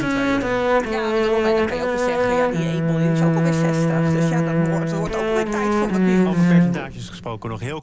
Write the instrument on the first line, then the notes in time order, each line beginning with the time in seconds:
cello
0.00 C#4
0.41 B3
0.84 A3
1.69 B3
2.53 E3
5.09 A3
5.46 G#3
5.90 F#3
6.32 F3